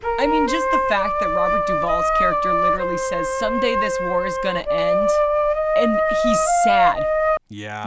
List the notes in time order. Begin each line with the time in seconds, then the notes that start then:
0.03 A#4
0.47 C5
0.95 D5
1.87 D#5
2.31 D5
2.78 C5
4.64 D5
5.54 D#5
6.46 F5
6.94 D#5